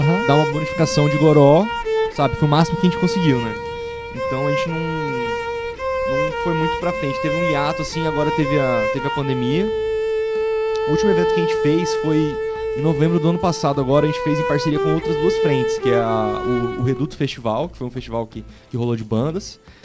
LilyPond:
\new Staff \with { instrumentName = "violin" } { \time 4/4 \tempo 4 = 112 ais'4 c''2 ais'8 a'8 | ais'2.~ ais'8. c''16~ | c''8. ais'2 c''4 ais'16~ | ais'8. c''2 ais'4 c''16~ |
c''8. ais'8 a'2~ a'8.~ | a'1~ | a'2 b'4. g'8 | a'4. g'8 fis'2 | }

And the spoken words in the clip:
dar uma bonificação de goró, sabe? Foi o máximo que a gente conseguiu, né? Então a gente não não foi muito pra frente. Teve um hiato assim, agora teve a teve a pandemia. O último evento que a gente fez foi em novembro do ano passado. Agora a gente fez em parceria com outras duas frentes, que é a, o, o Reduto Festival, que foi um festival que, que rolou de bandas,